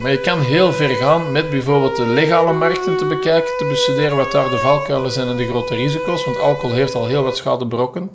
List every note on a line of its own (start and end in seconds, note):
0.00 1.64 B4
1.66 2.47 A#4
2.47 3.29 F#4
3.31 4.08 B4
4.08 4.91 C#5
4.95 7.37 B4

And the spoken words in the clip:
Maar je kan heel ver gaan met bijvoorbeeld de legale markten te bekijken, te bestuderen wat daar de valkuilen zijn en de grote risico's. Want alcohol heeft al heel wat schade berokken.